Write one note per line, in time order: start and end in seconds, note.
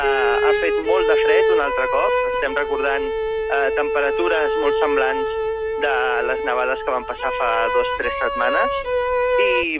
0.01 0.83 G#4
0.84 1.63 A4
1.63 2.45 B4
2.45 7.18 A4
7.18 8.00 B4
8.02 8.84 C#5
8.84 9.64 B4